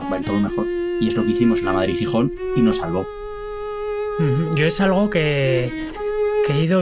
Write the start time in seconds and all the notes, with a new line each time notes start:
0.00 C#4
0.23 D#4
0.48 F4
2.36 F#4
2.82 G#4
5.43 F4
5.65 D#4
5.95 G#4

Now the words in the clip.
va a ir todo mejor. Y es lo que hicimos en la Madrid-Gijón y nos salvó. Yo es algo que, que he ido